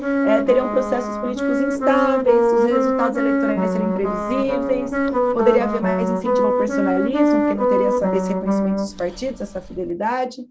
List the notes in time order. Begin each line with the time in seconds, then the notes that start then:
0.00 C#4
0.46 G#3
1.34 C#4
1.80 C4
2.26 A#3
2.69 C4
3.12 C#4
3.55 F#3
4.03 G#3
4.45 C#3
4.91 C#4
5.12 B3
5.37 A3
5.58 G#3
5.81 F#3
6.22 B3
6.67 C#4
7.12 D4
7.57 B3
8.01 F#3
8.44 G3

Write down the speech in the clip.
é, teriam processos políticos instáveis, os resultados eleitorais seriam imprevisíveis, poderia haver mais incentivo ao personalismo, porque não teria essa, esse reconhecimento dos partidos, essa fidelidade,